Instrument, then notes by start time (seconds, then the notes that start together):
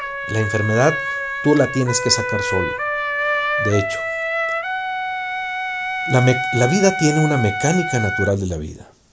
trumpet
0.00 C#5
1.86 B4
2.78 D5
3.71 E5
4.62 F#5